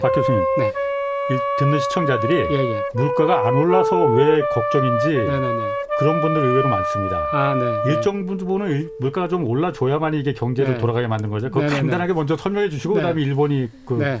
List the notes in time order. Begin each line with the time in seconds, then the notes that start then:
0.00 C5
0.72 C#5
2.94 B4
3.65 A4
4.38 D5
5.13 C#5
5.88 D5
8.07 A4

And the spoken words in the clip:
박 교수님. 네. 듣는 시청자들이 예, 예. 물가가 안 올라서 왜 걱정인지 네네네. 그런 분들 의외로 많습니다. 아, 네. 네. 일정 부분은 물가가 좀 올라줘야만 이게 경제를 네. 돌아가게 만든 거죠. 네네네. 간단하게 먼저 설명해 주시고 네. 그다음에 일본이 그 네.